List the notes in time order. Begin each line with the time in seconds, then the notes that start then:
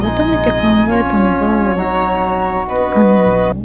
0.00 G#3 D#4 D#5 G#5
0.88 C#4 F4 C#5
1.76 F#3 F#4 A#5
2.67 B3 B4 D#5